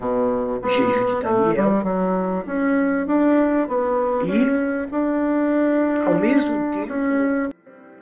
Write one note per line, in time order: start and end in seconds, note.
0.00 0.59 B2
0.62 1.23 B3
1.23 1.54 A3
1.56 1.83 G3
1.83 2.45 F#3
2.45 3.06 C#4
3.06 3.67 D4
3.68 4.26 B3
4.26 4.87 C#4
4.91 6.88 D4
6.88 7.49 C#4